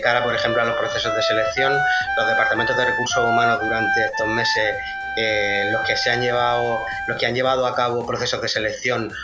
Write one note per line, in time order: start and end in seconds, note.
0.03 1.03 D5
1.03 1.54 E5
1.55 2.05 F#5
2.05 2.55 G5
2.55 3.07 A5
3.10 3.58 F5
3.58 4.09 G5
4.12 4.63 A5
4.63 7.19 G5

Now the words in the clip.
cara, por ejemplo, a los procesos de selección, los departamentos de recursos humanos durante estos meses eh, los que se han llevado, los que han llevado a cabo procesos de selección